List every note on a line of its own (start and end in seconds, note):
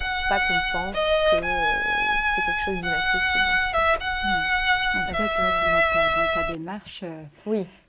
0.00 0.92 F#5
0.94 1.41 D#5
1.42 2.82 G#5
2.82 3.73 F#5
3.73 3.96 E5
4.00 5.13 F#5
5.13 6.53 E5